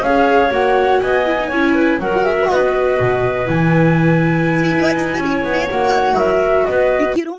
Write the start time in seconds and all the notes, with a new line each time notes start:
0.00 C#4 G#4 C#5 F5
0.50 A#3 F#4 F#5
1.00 B3 D#5 G#5
1.25 E4
1.39 D#4
1.48 C#4 E4 C#5
1.74 B4
1.98 F#3 F#4 A#4 F#5
2.24 E5
2.49 B3 B4 D#5
2.99 B2
3.45 E3 E4 G#5
4.70 E4
4.94 D#4
5.18 C#4 C#5
5.43 B3
5.69 A#3 F#4 F#5
6.13 F#3 A#4 E5
6.65 B3 B4 D#5